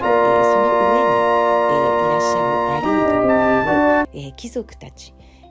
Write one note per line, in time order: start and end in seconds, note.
0.00 2.82 A#3
0.00 2.82 F4
0.00 2.84 D5
0.00 3.24 A#5
2.82 3.02 D#4
2.82 3.64 G4
2.82 3.66 D#5
3.04 3.22 D4
3.22 3.62 C4
3.22 4.05 A5
3.66 4.05 D4
3.66 4.05 F#4
3.66 4.05 D5